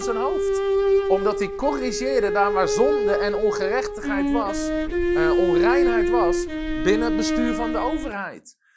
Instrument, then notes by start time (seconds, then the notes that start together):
viola
0.00 G4
1.61 G#4
4.03 C#4
4.47 D#4
4.91 F4
6.47 D#4